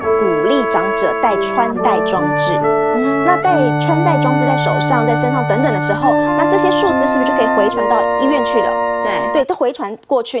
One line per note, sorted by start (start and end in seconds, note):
0.00 1.30 A3
0.00 1.74 E4
0.00 6.01 A4
0.00 1.71 C#5
1.31 1.72 G3
1.72 2.15 F#3
1.72 2.17 A3
1.72 2.61 D5
2.15 2.57 D3
2.15 3.01 D4
2.61 3.45 A3
2.61 3.43 E5
3.01 3.43 C#4
3.43 6.01 D3
3.43 6.21 D4
3.43 6.00 F#5
6.01 6.87 D4
6.01 6.86 D5
6.01 7.72 A5
6.26 9.43 F4
6.86 7.71 C4
6.86 7.72 D#5
7.71 9.42 A#3
7.71 9.43 D5
7.71 9.43 A#5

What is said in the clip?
鼓励长者带穿戴装置，嗯，那戴穿戴装置在手上、在身上等等的时候，那这些数字是不是就可以回传到医院去了？对对，都回传过去。